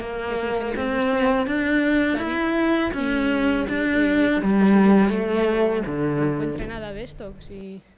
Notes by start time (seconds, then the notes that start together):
0.00 A#3
0.76 C4
1.46 D4
2.18 E4
2.93 C#4
3.69 D4
4.42 G3
5.09 A3
5.86 D3